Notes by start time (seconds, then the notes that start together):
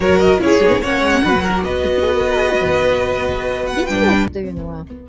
0.00 F#3 F#4 A#4 C#5
0.18 D#5
0.38 C#4 E4 G#4 C#5
0.61 B3 D#4
0.81 A#3 C#4 C#5 F#5
1.01 G#3
1.23 F#3 F#4 B4
1.43 A#4
1.63 B3 B4 D#5
3.66 F#5
3.85 G3 D4 G5